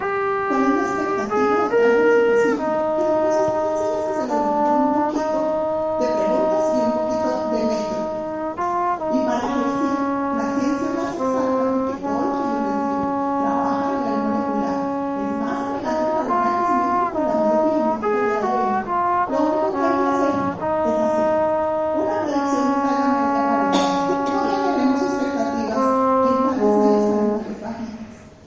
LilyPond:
\new Staff \with { instrumentName = "trombone" } { \time 4/4 \tempo 4 = 70 g'4. gis'8 ais'4 dis'4~ | dis'4 d'4 dis'2~ | dis'2 f'8 dis'8 cis'4~ | cis'4 c'4 cis'2~ |
cis'2~ cis'8 dis'8 f'4 | dis'4 gis'8 fis'8 f'8 dis'8 cis'4 | dis'2 cis'2~ | cis'2 c'4 gis4 | }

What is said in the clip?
¿Cuál es la expectativa de talla de su paciente? Que son cosas muy sencillas que se logran con un poquito de preguntas y un poquito de metro. Y para ejercer la ciencia más exacta, porque todo lo que yo les digo trabaja a nivel molecular, es más elegante que la hormona de crecimiento porque hablamos de epigenética ya de 20. Lo único que hay que hacer es hacer una predicción de talla media parental. No generemos expectativas en tallas medias parentales bajitas.